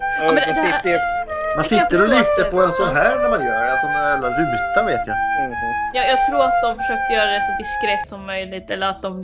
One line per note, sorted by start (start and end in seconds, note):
0.00 0.83 G5
0.83 1.26 F5
1.26 1.69 D#5
1.70 1.91 F5
1.91 2.10 D#5
2.10 2.52 D5
2.55 2.97 C5
2.98 3.37 D5
3.37 4.22 G5
4.22 5.06 F5
5.07 5.49 G5
5.49 5.92 G#5
5.94 6.31 G5
6.31 6.74 F5
6.77 7.61 G5
7.61 8.03 G#5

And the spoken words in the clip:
Ja, men det- det här- man sitter och lyfter på en sån här när man gör alltså en jävla ruta vet jag. Mm. Ja, jag tror att de försökte göra det så diskret som möjligt eller att de